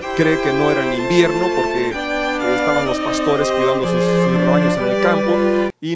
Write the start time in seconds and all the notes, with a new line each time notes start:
0.00 E4 G4 C5 G5
0.94 A3 F4 A5
1.91 B3 D4 D5 G5
2.39 F5
2.84 C4 D#4 D#5
3.34 G4 C5
3.82 F3 G#4 D5
4.32 D4
4.76 G3 G4 B4
5.25 F4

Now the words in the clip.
cree que no era en invierno porque eh, estaban los pastores cuidando sus, sus rebaños en el campo y